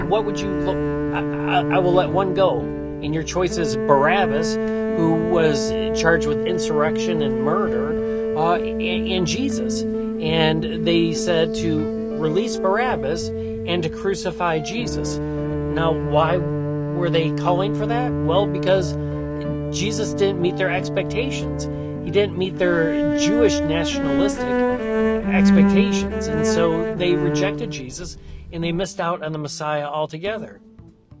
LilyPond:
\new Staff \with { instrumentName = "cello" } { \time 4/4 \tempo 4 = 69 d1 | a1~ | a1~ | a1~ |
a4 d2.~ | d1~ | d2 d'4. cis'8 | b8 a8 g4 a4 d4 | }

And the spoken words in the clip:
What would you look? I, I, I will let one go. And your choice is Barabbas, who was charged with insurrection and murder, uh, and, and Jesus. And they said to release Barabbas and to crucify Jesus. Now, why were they calling for that? Well, because Jesus didn't meet their expectations. He didn't meet their Jewish nationalistic expectations. And so they rejected Jesus and they missed out on the Messiah altogether.